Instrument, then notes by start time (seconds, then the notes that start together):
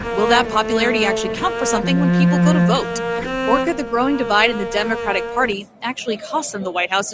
cello
0.02 A#3
0.44 A3
1.38 A#3
1.83 F3
2.76 A#3
3.25 C4
3.67 A#3